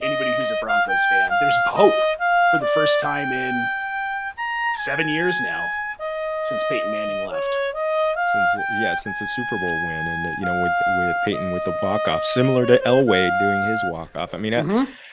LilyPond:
\new Staff \with { instrumentName = "clarinet" } { \time 4/4 \tempo 4 = 138 dis''4. f''8 g''4 f''4 | dis''4 f''4 d''4 g''4~ | g''2 ais''4 gis''4~ | gis''4.~ gis''16 dis''2~ dis''16~ |
dis''8. cis''4 dis''4 f''4 g''16~ | g''8. gis''2.~ gis''16 | f''2 dis''2~ | dis''4 cis''8 c''8 f''2 | }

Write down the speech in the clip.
Anybody who's a Broncos fan, there's hope for the first time in seven years now since Peyton Manning left. Since yeah since the super bowl win and uh, you know with with peyton with the walk-off similar to elway doing his walk-off i mean I, Mhm.